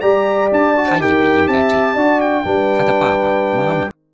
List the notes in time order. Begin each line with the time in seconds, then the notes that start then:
0.00 G3 G4 D5 A#5
0.51 D4 A5
0.76 F#4
0.86 C5
0.99 D#4 G4 A#4 G5
1.47 C4 E5 A5
1.94 D4 F#4 D5
2.20 G5
2.44 G3 D4 B4